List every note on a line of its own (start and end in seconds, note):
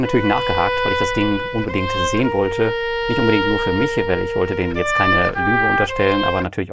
0.03 1.68 B4
1.68 2.23 C5
2.23 4.74 A#4
4.74 5.30 D5
5.34 5.88 G4
5.88 6.44 C5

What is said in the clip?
natürlich nachgehakt, weil ich das Ding unbedingt sehen wollte. Nicht unbedingt nur für mich, weil ich wollte denen jetzt keine Lüge unterstellen, aber natürlich